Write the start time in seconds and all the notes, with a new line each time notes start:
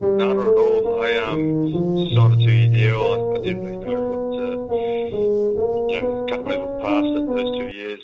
0.01 G3
0.44 A3
0.84 A#3
1.28 D#3
1.73 F3
2.10 A#2
2.99 A#3
3.44 F#3
3.85 B3
4.69 A#3
5.12 G#3
5.56 A#3
6.00 B3
6.45 C#4
6.86 D4
7.27 B3